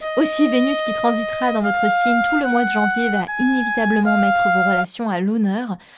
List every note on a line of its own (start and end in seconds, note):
0.00 1.62 D#5
1.62 2.43 F5
2.43 3.24 F#5
3.26 4.04 G#5
4.04 4.85 F5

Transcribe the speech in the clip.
Aussi, Vénus qui transitera dans votre signe tout le mois de janvier va inévitablement mettre vos relations à l'honneur,